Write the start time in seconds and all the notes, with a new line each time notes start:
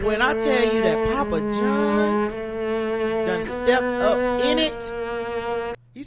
0.02 A3
1.17 G#3
2.30 A3
3.47 B3
4.62 A#3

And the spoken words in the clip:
when I tell you that Papa John done stepped up in it, he's